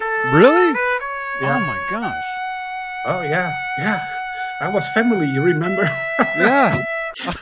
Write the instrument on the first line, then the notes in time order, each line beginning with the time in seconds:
trumpet
0.00 A4
0.73 B4
1.00 C#5
2.01 F#5
5.62 E5